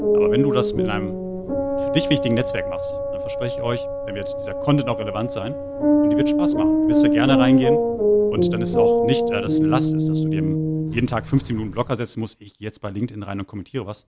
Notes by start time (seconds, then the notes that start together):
0.00 G#3
0.75 F#3
1.48 C#4
5.80 D4
6.54 D#4
6.89 D4
7.26 C4
7.63 A#3
7.97 G#3
8.36 F3
8.73 A#3
9.44 D#3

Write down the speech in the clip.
Aber wenn du das mit einem für dich wichtigen Netzwerk machst, dann verspreche ich euch, dann wird dieser Content auch relevant sein und die wird Spaß machen. Du wirst da gerne reingehen und dann ist es auch nicht, äh, dass es eine Last ist, dass du dir jeden Tag 15 Minuten Blocker setzen musst, ich jetzt bei LinkedIn rein und kommentiere was.